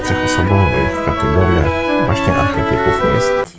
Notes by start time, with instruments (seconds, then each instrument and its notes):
0.00 bassoon B2, cello D#4, flute B4, oboe F#5
0.47 bassoon E3, cello E4, oboe G#5
0.71 bassoon F#3
0.92 bassoon G#3, oboe E5
1.15 bassoon A3, flute C#5
1.40 oboe F#5
1.61 bassoon E4, flute B4, oboe G#5
1.86 bassoon D4
2.07 bassoon C#4, flute C#5, oboe A5
2.30 cello D4, oboe G#5
2.53 cello E4, flute A4, oboe E5
2.76 cello F#4
2.97 bassoon B3, cello G4, flute B4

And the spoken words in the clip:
cech osobowych w kategoriach właśnie archetypów nie jest